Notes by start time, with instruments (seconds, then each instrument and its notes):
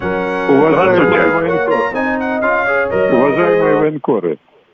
0.00 tuba F#3, trombone C#4, horn A#4, trumpet F#5
0.95 tuba G#3, trombone G#4, horn B4, trumpet F5
1.43 tuba A#3, trombone F#4, horn C#5, trumpet F#5
1.66 trombone F4, trumpet A#5
1.92 tuba C4, trombone D#4, horn D#5, trumpet G#5
2.20 trumpet F#5
2.41 tuba C#4, trombone F4, trumpet F5
2.65 trombone G#4, horn C#5
2.90 tuba F#3, trombone A#4, trumpet D#5
3.12 trombone D#4
3.28 horn A#4
3.39 tuba G#3, trombone G#4, horn C5
3.60 trombone F#4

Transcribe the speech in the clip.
Уважаемые военкоры, уважаемые военкоры,